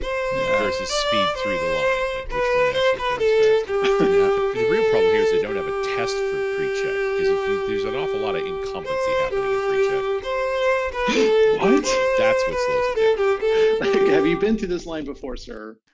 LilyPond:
\new Staff \with { instrumentName = "violin" } { \time 4/4 \tempo 4 = 132 c''2 d''4 c''4~ | c''4 b'4 c''8 b'8 a'4 | g'2 a'2 | g'1~ |
g'2.~ g'8 c''8~ | c''8 g'2 c''4. | b'8 a'4 g'8 c''4. b'8~ | b'8 a'8 g'8 a'4 g'4. | }